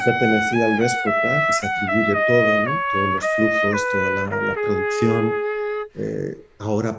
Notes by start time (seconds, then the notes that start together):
0.00 F#5
0.53 G#5
0.80 F#5
1.06 E5
1.62 F#5
1.88 E5
2.14 D#5
2.66 C#5
3.21 D#5
3.73 B4
4.31 A#4
4.56 G#4